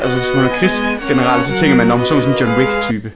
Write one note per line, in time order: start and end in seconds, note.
0.00 0.62 B3
0.00 0.49 F#4
0.00 0.98 D#5
0.00 0.50 F#5
0.50 0.99 B3
0.50 0.98 G#5
0.62 0.98 G#3
0.98 1.47 A#3
0.98 1.46 C#4
0.98 1.47 C#5
0.98 1.95 F#5
1.46 1.93 F#3
1.46 2.44 F#4
1.46 1.96 A#4
1.93 2.17 B3
1.93 2.91 B4
1.93 2.45 D#5
2.20 2.43 A#3
2.43 2.91 G#3
2.43 2.91 G#4
2.43 2.91 F5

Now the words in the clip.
Altså, hvis man er krigsgeneral, så tænker man, om så hun sådan en John Wick-type.